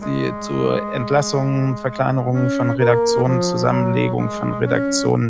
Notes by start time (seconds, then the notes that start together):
0.00 G#3
2.31 C#4
2.78 A#3
3.25 F3
3.69 F#3
4.18 G#3
4.63 C#4